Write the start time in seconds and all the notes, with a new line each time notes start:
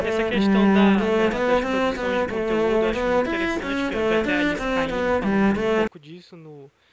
0.00 A3
0.34 G3
0.99 A3
1.31 B3
1.62 C4
1.96 B3
2.29 A3
2.93 B3
3.25 E4
3.62 C#4
3.92 A3
4.25 D4
4.58 C4
4.89 B3
5.23 G3
5.55 A3